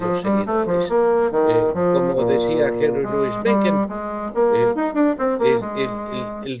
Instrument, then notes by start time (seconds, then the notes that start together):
bassoon
0.00 F3
0.23 G3
0.46 A3
0.66 F3
0.88 A#3
1.31 D#3
1.74 F3
2.15 A#2
3.03 G#3
3.44 G3
3.88 G#3
4.34 A#3
4.75 D#4
4.94 D4
5.18 C4
5.38 A#3
5.60 G#3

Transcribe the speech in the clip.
los seguidores. Como decía Henry Louis Mencken, el,